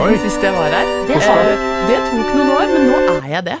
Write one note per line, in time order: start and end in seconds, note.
0.00 1.06 B3
0.00 0.54 D4
0.00 1.08 D5
0.00 1.05 A#5
0.55 2.16 G4
1.05 2.14 C4
1.05 2.16 E5
1.05 3.20 A5
2.14 3.20 D4
2.14 3.20 F#4
2.14 2.67 D5
2.67 3.20 C5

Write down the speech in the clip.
siden sist jeg var her. Det det tok noen år, men nå er jeg det.